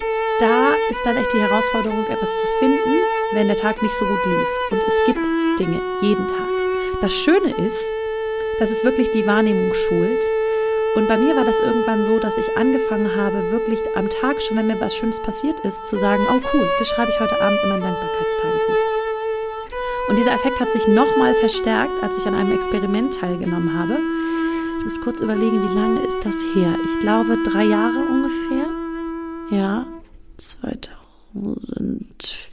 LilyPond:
\new Staff \with { instrumentName = "violin" } { \time 4/4 \tempo 4 = 64 a'4 b'4 a'2 | b'4 a'8 e'8 fis'2 | a'1~ | a'1~ |
a'4 b'8 cis''8 d''4 a'4~ | a'4 b'4 a'4 fis'4~ | fis'4 e'2 fis'4 | e'1 | }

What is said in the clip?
da ist dann echt die Herausforderung, etwas zu finden, wenn der Tag nicht so gut lief. Und es gibt Dinge jeden Tag. Das Schöne ist, dass es wirklich die Wahrnehmung schult. Und bei mir war das irgendwann so, dass ich angefangen habe, wirklich am Tag schon, wenn mir was Schönes passiert ist, zu sagen, oh cool, das schreibe ich heute Abend in mein Dankbarkeitstagebuch. Und dieser Effekt hat sich nochmal verstärkt, als ich an einem Experiment teilgenommen habe. Ich muss kurz überlegen, wie lange ist das her? Ich glaube drei Jahre ungefähr. Ja, 2014